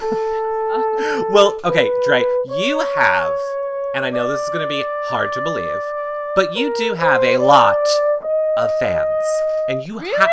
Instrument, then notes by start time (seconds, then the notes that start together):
horn
0.00 A4
1.66 B4
2.48 C#5
4.12 D5
6.55 A#4
6.99 C5
7.39 D5
8.21 D#5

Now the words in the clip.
well, okay, Dre, you have, and I know this is going to be hard to believe, but you do have a lot of fans, and you ha-